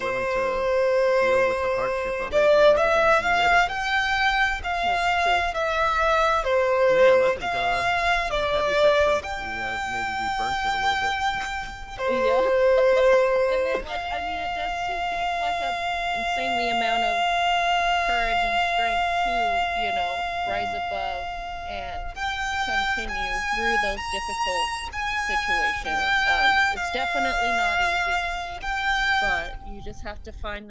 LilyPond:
\new Staff \with { instrumentName = "violin" } { \time 4/4 \tempo 4 = 65 c''2~ c''8 d''8 e''8 f''8 | g''4 f''4 e''4 c''4 | f''4 d''4 g''2~ | g''4 c''2 f''4~ |
f''1~ | f''1 | g''4 gis''4 ais''4 gis''4 | g''4 f''2 g''4 | }